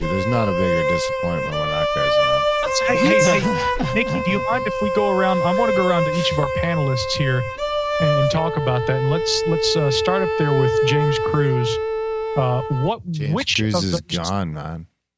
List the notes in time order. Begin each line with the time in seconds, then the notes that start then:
0.01 C5
1.52 D5
2.64 C5
3.41 B4
3.83 C5
7.57 D5
8.36 A4